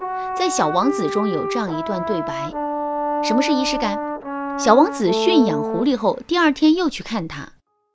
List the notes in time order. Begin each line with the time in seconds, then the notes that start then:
0.00 F#4
0.81 G4
1.70 E4
2.51 D4
4.21 C#4
5.03 A3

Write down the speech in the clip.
在《小王子》中有这样一段对白。什么是仪式感？小王子驯养狐狸后，第二天又去看他。